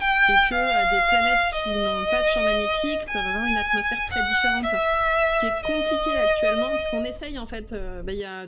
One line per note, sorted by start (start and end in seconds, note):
0.00 0.51 G5
0.51 1.52 F5
1.52 3.06 D#5
3.07 4.10 G#5
4.11 4.62 F#5
4.63 5.62 E5
5.62 7.16 D#5